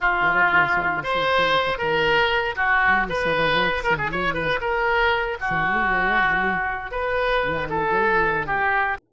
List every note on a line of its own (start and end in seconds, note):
0.00 1.03 F4
1.03 1.78 C5
1.78 2.55 A#4
2.55 3.06 F#4
3.09 3.83 B4
3.83 3.96 A#4
3.97 4.10 G#4
4.11 4.34 C#5
4.34 4.59 B4
4.60 5.37 A#4
5.40 6.91 F#4
6.91 7.68 B4
7.69 8.46 A4
8.46 8.97 G4